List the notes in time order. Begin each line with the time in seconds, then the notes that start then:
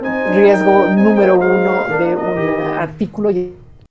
0.00 C4 D#4 C5 G#5
0.25 D4
0.47 D#4 A#4 G5
0.75 D4
0.96 C4 C5 G#5
1.15 A#3 G5
1.40 G#3 F5
1.87 A#3 D4 A#4
2.16 D#5
2.35 D#3 G4